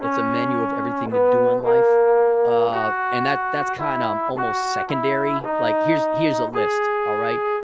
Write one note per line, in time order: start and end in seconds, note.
0.00 1.09 C#4
1.10 1.63 B3
1.63 2.72 A#3
2.72 3.79 F#4
3.79 4.33 E4
4.37 4.88 F#4
4.88 5.43 E4
5.43 6.52 D#4
6.54 7.63 G#4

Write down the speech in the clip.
It's a menu of everything to do in life. Uh, and that that's kind of almost secondary. Like here's here's a list, all right.